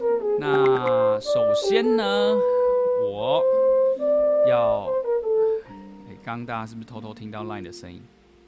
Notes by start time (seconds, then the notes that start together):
0.00 A#4
0.20 G#4
0.43 G4
0.80 C5
1.25 D5
1.62 G4
1.82 A4
2.02 B4
3.17 C5
3.99 D5
4.84 C5
5.04 A#4
5.23 A4